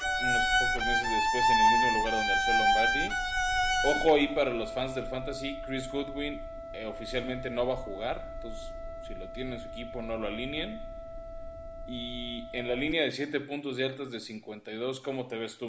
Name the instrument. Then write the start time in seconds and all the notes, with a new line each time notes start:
violin
0.00 F#5
0.79 G5
1.03 A5
2.05 G5
3.09 F#5
4.11 E5